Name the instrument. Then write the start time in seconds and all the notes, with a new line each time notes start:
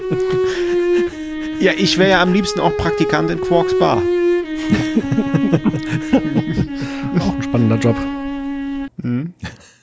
viola
0.00 F#4
0.54 F4
1.12 D#4
2.22 G#4
3.34 F#4
3.90 F4
4.43 D#4
5.00 C#4
5.56 D#4
6.67 C#4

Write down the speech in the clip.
ja, ich wäre ja am liebsten auch Praktikant in Quarks Bar. auch ein spannender Job. Mhm.